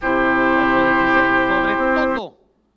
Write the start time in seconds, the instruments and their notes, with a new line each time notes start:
0.01 bassoon C3, clarinet E4, oboe G4, flute C5
1.77 bassoon C4